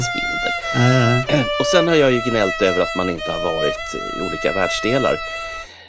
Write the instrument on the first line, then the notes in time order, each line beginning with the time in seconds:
violin
0.00 F5
0.61 E5
1.26 D5
1.88 E5
3.18 D#5
3.76 E5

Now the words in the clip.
spindel. Ja, ja. Och sen har jag ju gnällt över att man inte har varit i olika världsdelar.